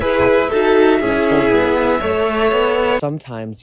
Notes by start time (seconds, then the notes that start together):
0.00 E4 G#4 B4 E5
0.49 D#4 F#4 A4
0.99 C#4 E4 G#4
1.50 B3
2.00 A3 A4 C#5
2.51 B3